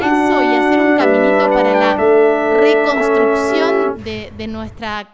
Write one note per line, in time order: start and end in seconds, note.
0.00 2.95 D4
0.00 0.98 D4
0.00 0.99 F#4
0.00 0.99 F#5
0.98 1.97 G3
0.98 1.97 B4
0.98 1.48 E5
1.51 1.73 F#5
1.73 1.97 G5
1.98 3.95 A3
1.98 3.46 A4
1.98 3.94 E5
2.99 3.98 C#4
3.47 3.97 G4